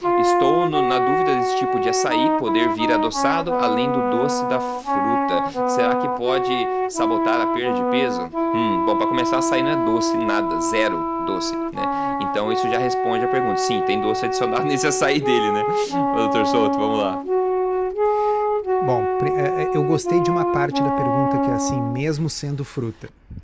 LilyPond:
\new Staff \with { instrumentName = "saxophone" } { \time 4/4 \tempo 4 = 87 f'4 fis'2 dis'8 e'8 | dis'8 cis'8 b2 cis'4 | b4 fis'4 e'4 b4 | e'1~ |
e'4 cis'4 fis'2~ | fis'2 gis'4 cis'4~ | cis'4 fis'4 gis'4 fis'4~ | fis'4 f'4 cis'2 | }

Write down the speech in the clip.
Estou no, na dúvida desse tipo de açaí poder vir adoçado além do doce da fruta. Será que pode sabotar a perda de peso? Hum, bom, para começar, açaí não é doce, nada, zero doce, né? Então isso já responde a pergunta. Sim, tem doce adicionado nesse açaí dele, né? Mas, doutor Souto, vamos lá. Bom, é, é, eu gostei de uma parte da pergunta que é assim, mesmo sendo fruta.